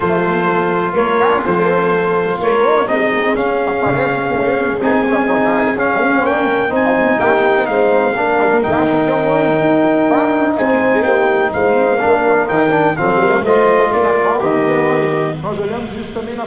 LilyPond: <<
  \new Staff \with { instrumentName = "trumpet" } { \time 4/4 \tempo 4 = 125 c''2 cis''4 c''4~ | c''4 cis''4 dis''4 f''4~ | f''2 gis''2 | f''4 g''4 gis''4 g''4 |
f''2 g''2~ | g''2 gis''4 g''4 | f''2 g''4 f''4 | dis''4 d''4 dis''2 | }
  \new Staff \with { instrumentName = "horn" } { \time 4/4 a'2 ais'4 a'4~ | a'4 ais'4 gis'2~ | gis'1~ | gis'4 ais'4 c''4 g'4 |
c''4 ais'2.~ | ais'2 c''4 g'4 | c''4 ais'2 a'8 ais'8 | c''4 ais'2. | }
  \new Staff \with { instrumentName = "trombone" } { \time 4/4 f'1~ | f'2 dis'4 cis'4~ | cis'2 dis'8 cis'8 dis'4 | cis'2 dis'2~ |
dis'4 d'4 dis'2~ | dis'1~ | dis'4 d'4 dis'8 d'8 c'4 | f'2 g'2 | }
  \new Staff \with { instrumentName = "tuba" } { \time 4/4 f2 ais4 f4~ | f4 ais4 c'4 cis'4 | cis4 cis'4 c'2 | cis'4 ais4 c'4 ais4 |
gis4 ais4 dis2 | dis'4 d'4 c'4 ais4 | gis4 ais4 dis4 f8 g8 | a4 ais4 dis2 | }
>>